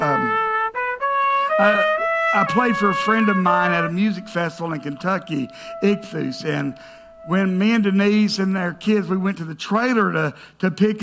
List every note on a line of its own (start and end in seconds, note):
0.00 0.72 A4
0.74 0.98 B4
1.00 1.48 C#5
1.48 1.97 D#5
1.97 2.46 E5
2.46 3.43 C#5
3.45 3.92 D5
3.92 9.27 E5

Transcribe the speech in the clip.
Um, I, I, played for a friend of mine at a music festival in Kentucky, Ichthus, and when me and Denise and their kids, we went to the trailer to, to pick